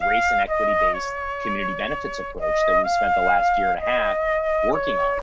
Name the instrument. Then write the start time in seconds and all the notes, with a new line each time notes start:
flute
0.00 F5
0.47 D#5
0.93 C#5
2.39 D#5
2.83 F5
3.78 D#5
4.73 C#5